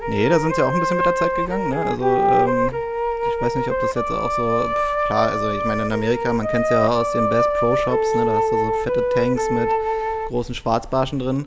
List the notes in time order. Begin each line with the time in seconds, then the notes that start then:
0.00 A#4
0.49 C5
1.49 A#4
1.71 G#4
2.00 G4
2.45 C5
2.72 A#4
3.69 C5
3.94 D5
5.90 A#4
6.40 D#5
6.91 D5
7.90 A4
8.86 B4
9.35 A4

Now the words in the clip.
Nee, da sind sie auch ein bisschen mit der Zeit gegangen, ne? Also, ähm, ich weiß nicht, ob das jetzt auch so, pf, klar, also ich meine, in Amerika, man kennt es ja aus den Best Pro Shops, ne? Da hast du so fette Tanks mit großen Schwarzbarschen drin.